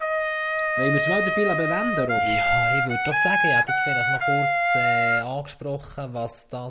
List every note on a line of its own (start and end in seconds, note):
0.00 2.08 D#5
2.08 2.87 F5
2.89 3.11 F#5
3.11 3.64 G#5
3.67 4.19 F#5
4.20 5.23 F5